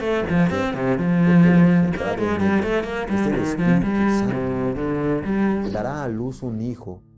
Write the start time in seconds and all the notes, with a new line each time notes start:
0.00 A3
0.29 F3
0.50 C4
0.74 C3
0.97 F3
1.96 A#3
2.18 G#3
2.39 G3
2.63 A3
2.84 A#3
3.08 G3
3.36 D#3
3.58 F3
3.83 G3
4.32 C3
4.75 D3
5.24 G3